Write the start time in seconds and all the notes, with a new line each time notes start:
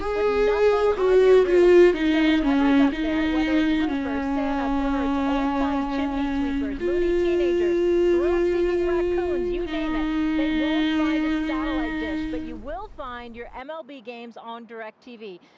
0.00 G#4
0.97 F#4
1.46 F4
1.94 D#4
2.42 C#4
2.92 D#4
3.88 C#4
6.80 F4
9.65 D#4